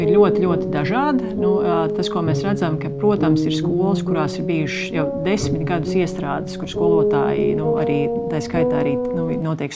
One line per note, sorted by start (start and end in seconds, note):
0.00 0.45 G#3
0.48 1.36 F#3
1.36 2.26 G#3
2.26 3.16 C#3
3.17 3.61 D#3
3.61 4.05 F3
4.05 4.95 F#3
4.95 5.39 C#4
5.41 5.84 C#3
5.84 6.74 F#3
6.74 7.62 G#3
7.62 8.52 A#3
8.54 9.42 B3